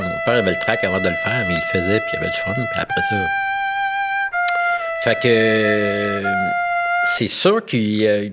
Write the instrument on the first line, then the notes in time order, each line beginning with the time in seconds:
trumpet
0.00 E5
2.88 G5
4.32 F5
4.78 E5
6.23 F5